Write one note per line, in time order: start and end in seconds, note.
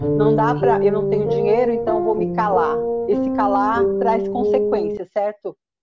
0.00 0.59 D3
0.59 1.22 G3
1.25 1.87 A#3
1.87 2.16 F4
2.16 2.48 F3
2.50 3.11 A#3
3.11 3.74 C4
3.74 4.36 G3
4.36 4.97 G#3